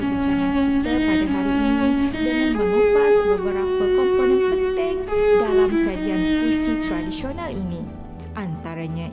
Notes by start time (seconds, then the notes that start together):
0.00 C#4
0.84 D#4
1.27 C#4
2.13 D#4
2.54 G#4
3.38 F#4
5.07 G#4
5.48 F#4
5.70 E4
5.94 D#4